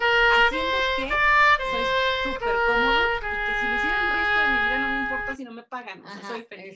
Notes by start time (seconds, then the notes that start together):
0.00 A#4
0.51 C5
1.09 D5
1.58 C5
2.40 A#4
3.21 G#4